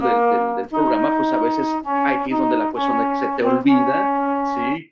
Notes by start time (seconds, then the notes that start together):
0.00 A#3
0.70 D#4
1.82 C#4
2.28 D#4
2.72 C#4
3.40 C4
3.64 C#4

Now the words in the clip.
del, del, del programa, pues a veces aquí es donde la cuestión de que se te olvida ¿sí?